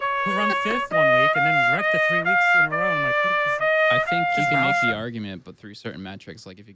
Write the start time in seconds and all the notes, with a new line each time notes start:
0.00 C#5
0.90 D#5
1.34 F5
1.78 D#5
2.24 F5
2.70 D5
3.59 D#5
4.06 F5